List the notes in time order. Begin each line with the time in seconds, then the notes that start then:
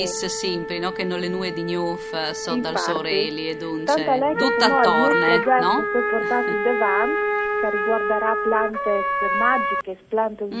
0.00 A4
4.35 A#4
5.45 G#4
8.74 C#5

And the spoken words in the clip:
dice sempre no? che non le nue di Gnuf sono dal sorelli e dunque tutto attorno, no? Si è portato davanti che riguarderà plantes magiche, plantes mm.